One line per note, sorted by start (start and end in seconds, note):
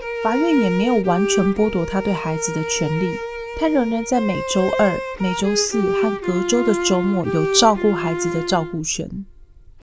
0.00 1.03 A#4
1.03 1.55 G4
1.56 4.13 A#4
4.13 5.17 C5
5.18 5.44 A#4
5.44 5.69 G#4
5.71 6.22 G4
6.22 7.23 F4
7.23 7.75 G4
7.75 8.79 F4